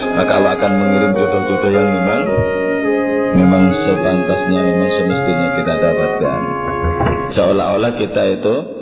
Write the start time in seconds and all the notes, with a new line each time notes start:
0.00 C4 G#4 D#5 G#5
0.57 C#4 C#5 F5
0.82 C4
1.12 A#3 F#4 F#5
1.42 C5
1.68 G#3 G#4 C#5 F5
2.25 F#3 A#4 D#5
2.81 G#3 G#4 C5
3.37 C#3 C#5 F5
3.68 D#3 F#5
3.96 F3 G#5
4.30 F#3
4.54 G#3 C5 D#5
5.09 C#3 C#5 F5
5.65 G#3 C5 D#5
5.95 F#4
6.22 C#3 F4 G#4 C#5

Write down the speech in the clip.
Maka Allah akan mengirim jodoh-jodoh yang memang memang sepantasnya memang semestinya kita dapatkan. Seolah-olah kita itu